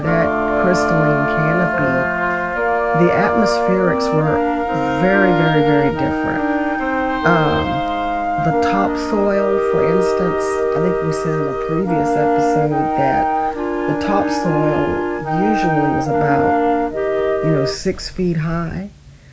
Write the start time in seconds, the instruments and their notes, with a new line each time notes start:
0.00 bassoon D3, clarinet A3, oboe F4, flute D5
1.72 bassoon F3, flute C5
2.54 clarinet A#3, bassoon A#3, flute D5
3.81 clarinet C4
4.22 clarinet D4, oboe A#4, flute F5
4.64 bassoon C4, clarinet D#4
5.10 bassoon D4, clarinet F4
5.49 bassoon A#3, clarinet D4
5.92 bassoon D#4, clarinet D#4, flute G5
6.35 bassoon D4
6.78 bassoon C4, oboe C5
7.21 bassoon A#3
7.63 bassoon G#3, flute F5
8.46 bassoon A#3, clarinet D4, oboe A#4
8.87 flute D#5
9.29 bassoon D#3, clarinet G4
11.83 bassoon A#3, clarinet D4, flute F5
12.67 clarinet D#4, bassoon D#4, flute G5
13.53 bassoon D4, clarinet F4, flute G#5
13.98 clarinet D#4
14.41 clarinet F4
15.21 clarinet D#4, bassoon D#4, flute G5
16.05 bassoon A#3, clarinet D4, flute F5
16.90 bassoon D#3, clarinet G4, flute D#5